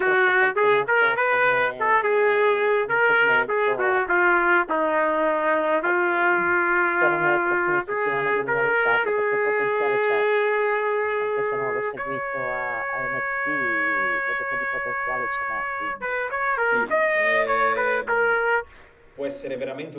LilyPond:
\new Staff \with { instrumentName = "trumpet" } { \time 4/4 \tempo 4 = 103 fis'4 gis'8 ais'8 b'4 a'8 gis'8~ | gis'4 ais'4 gis'8 fis'8 f'4 | dis'2 f'2~ | f'4. gis'4 ais'4 gis'8~ |
gis'1~ | gis'8 cis''2.~ cis''8~ | cis''2.~ cis''8 b'8 | cis''8 ais'8 dis''4 cis''8 b'8 ais'4 | }